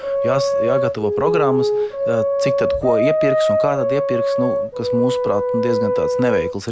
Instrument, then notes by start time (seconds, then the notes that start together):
horn
0.00 C#5
0.96 G#4
1.90 C#5
2.82 D#5
3.73 C#5
4.72 B4